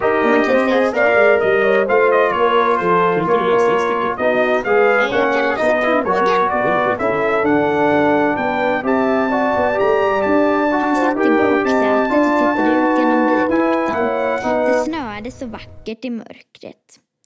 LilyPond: <<
  \new Staff \with { instrumentName = "trumpet" } { \time 4/4 \tempo 4 = 129 dis''2 f''4 dis''4 | f''8 dis''8 cis''4 c''4 cis''4~ | cis''4 dis''4 f''4 fis''4 | dis''4 cis''4 d''4 e''4 |
fis''2 g''4 a''4~ | a''4 ais''4 a''2 | g''4 a''2.~ | a''4 gis''4 fis''2 | }
  \new Staff \with { instrumentName = "horn" } { \time 4/4 ais'4 c''4 d''4 dis''8 cis''8 | c''4 ais'4 a'4 ais'4~ | ais'4 fis'4 b'4 cis''4 | b'4 ais'4 b'4 a'4~ |
a'2 b'4 e''4 | d''2.~ d''8 c''8 | ais'4 dis''4 d''4 b'4~ | b'2 cis''4 b'4 | }
  \new Staff \with { instrumentName = "trombone" } { \time 4/4 g'4. gis'8 ais'2 | f'1~ | f'4 dis'4 gis'4 cis'4 | dis'8 e'8 fis'2 e'4 |
d'2. g'4 | fis'4 g'2 fis'4 | g'2 f'4 fis'4~ | fis'4 e'2 dis'4 | }
  \new Staff \with { instrumentName = "tuba" } { \time 4/4 dis'8 d'8 c'4 ais8 gis8 g4 | a4 ais4 f4 ais4~ | ais4 b4 gis4 ais4 | b4 fis4 b4 cis'4 |
d'2 b4 c'4~ | c'8 b8 a8 g8 d'2 | dis'8 d'8 c'4 d'4 dis'4~ | dis'4 e'4 ais4 b4 | }
>>